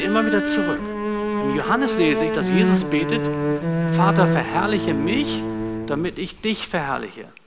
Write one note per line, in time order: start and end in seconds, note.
0.00 0.78 D4
0.78 1.59 G#3
1.61 2.40 A3
2.40 2.80 F#3
2.80 3.61 D3
3.61 4.42 E3
4.42 6.04 A2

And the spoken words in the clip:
immer wieder zurück. Im Johannes lese ich, dass Jesus betet, Vater, verherrliche mich, damit ich dich verherrliche.